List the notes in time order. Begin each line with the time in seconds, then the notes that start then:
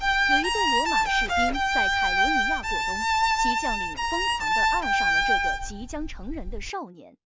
0.00 G5
0.43 A#5
0.85 A5
1.05 G5
1.29 F5
1.53 G5
2.62 A5
3.96 A#5
4.40 A5
4.81 G5